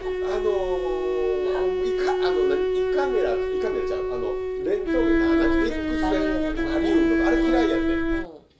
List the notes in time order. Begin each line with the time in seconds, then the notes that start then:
0.00 F#4
4.86 E4
5.69 D#4
6.56 E4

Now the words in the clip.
あのー、もうイカあの何？イカメライカメラちゃう。あのレントゲンな、うん。なんちゅう X バリウ線ムのね。バリウムとかあれ嫌いやって、うん。